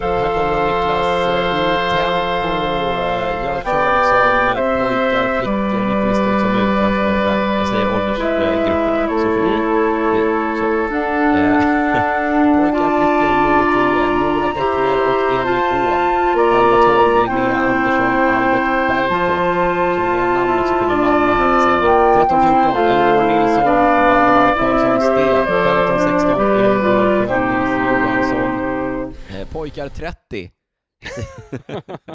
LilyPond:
<<
  \new Staff \with { instrumentName = "flute" } { \time 4/4 \tempo 4 = 66 f''1 | g''4 e''4 d''2~ | d''4 e''4 cis''2 | fis''2 a''4 ais''4~ |
ais''4 a''4 ais''4 g''4~ | g''4 a''2. | g''4 f''2 e''4 | d''2 c''2 | }
  \new Staff \with { instrumentName = "oboe" } { \time 4/4 c''1 | d''4 c''4 b'2~ | b'2 a'2~ | a'2 d''2 |
c''2 d''4 c''4~ | c''2. d''4~ | d''8 c''4. d''4. c''8~ | c''4 b'4 g'2 | }
  \new Staff \with { instrumentName = "clarinet" } { \time 4/4 a'1 | g'1~ | g'4 e'2. | d'2 f'2 |
g'4 f'2 e'4~ | e'4 f'2.~ | f'8 e'8 f'8 e'8 d'4 e'8 g'8 | a'8 d'8 g'8 f'8 dis'2 | }
  \new Staff \with { instrumentName = "bassoon" } { \time 4/4 f1 | b4 c'4 g2~ | g4 gis4 a2 | d'1 |
e'4 f'4 ais4 c'4~ | c'4 f4 f'8 e'8 d'8 c'8 | ais8 c'8 a4 b4 c'4 | f4 g4 c2 | }
>>